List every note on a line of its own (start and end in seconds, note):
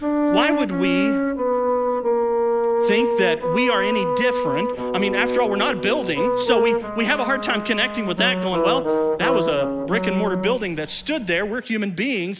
0.00 0.68 D4
0.68 1.36 C#4
1.36 2.02 B3
2.02 3.39 A#3
3.39 4.75 B3
4.75 6.11 B2
6.14 6.45 B3
6.45 6.79 A#3
6.81 8.16 G#3
8.16 8.50 F#3
8.51 8.82 E3
8.82 9.16 D#3
9.19 9.52 E3
9.52 9.86 C#3
9.90 10.58 F#3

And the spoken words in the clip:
Why would we think that we are any different. I mean, after all, we're not a building, so we, we have a hard time connecting with that, going, well, that was a brick and mortar building that stood there. We're human beings.